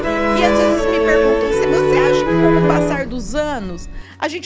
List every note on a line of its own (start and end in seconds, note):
0.00 0.75 G#3
0.00 1.50 E4
0.00 0.74 B4
0.00 0.40 E5
0.40 0.77 D5
0.75 1.50 A3
0.75 2.24 A4
0.75 1.51 C#5
1.51 2.27 D3
1.51 2.25 F#4
1.51 2.99 B4
2.24 3.02 E3
2.24 2.61 E4
2.24 2.98 G#4
2.61 2.98 D4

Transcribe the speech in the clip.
E às vezes me perguntam: você acha que com o passar dos anos a gente